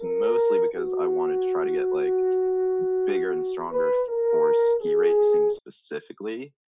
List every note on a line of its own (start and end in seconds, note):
0.00 0.74 A#4
0.75 3.71 F#4
3.71 4.08 B4
4.08 4.80 A#4
4.80 5.54 G#4